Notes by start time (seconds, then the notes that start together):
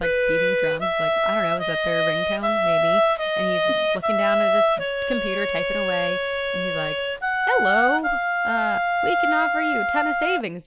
0.01 B4
0.79 E5
1.59 D#5
2.42 E5
3.17 D#5
4.01 E5
4.79 C#5
7.20 F#5
8.02 F5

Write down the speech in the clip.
like beating drums like i don't know is that their ringtone? Maybe. And he's looking down at his computer typing away and he's like hello uh we can offer you a ton of savings.